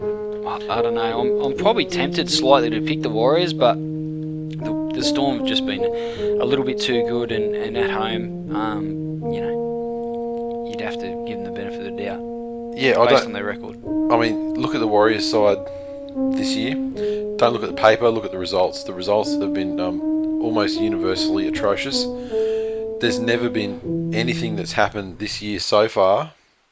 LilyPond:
\new Staff \with { instrumentName = "tuba" } { \time 4/4 \tempo 4 = 78 gis4 ais8 gis8 fis8 f8 dis4~ | dis2 dis'8 d'8 c'8 ais8 | gis4 ais8 gis8 g8 f8 dis4 | ais1~ |
ais2 dis'2 | cis'4 c'4 gis4 cis'4~ | cis'4 d'4 dis'4 e'8 dis'8 | cis'8 b8 a4 b4 e4 | }